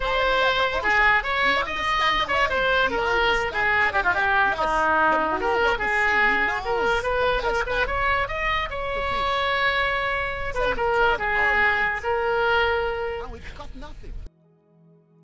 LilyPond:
\new Staff \with { instrumentName = "oboe" } { \time 4/4 \tempo 4 = 145 c''2 gis'4 cis''4 | dis''4. cis''8 c''4 ais'4~ | ais'8 gis'4 g'16 f'16 g'4 dis'4~ | dis'4 ais'4 gis'2 |
ais'4 b'4 ais'8 b'8 cis''4 | dis''4 cis''2.~ | cis''4. b'8 ais'4 gis'4~ | gis'4 ais'2. | }